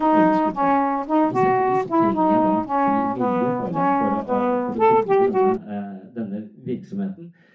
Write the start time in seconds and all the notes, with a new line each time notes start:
0.00 D#4
0.53 C#4
1.07 D#4
1.32 F#4
1.87 E4
2.13 D#4
2.65 C#4
3.17 B3
3.70 C#4
4.25 B3
4.77 A4
5.05 G4
5.30 F#4